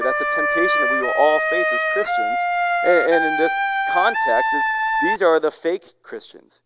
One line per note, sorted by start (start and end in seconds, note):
0.00 1.01 D5
1.01 2.05 D#5
2.05 3.09 F5
3.10 4.13 G5
4.13 5.16 A5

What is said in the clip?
That's a temptation that we will all face as Christians. And, and in this context, is these are the fake Christians.